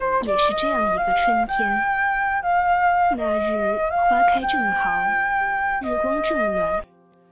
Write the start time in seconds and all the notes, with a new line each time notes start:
0.00 C5
0.26 D5
0.49 D#5
0.97 F5
1.47 G5
2.42 F5
3.17 D#5
3.90 F5
4.41 G5
5.83 D#5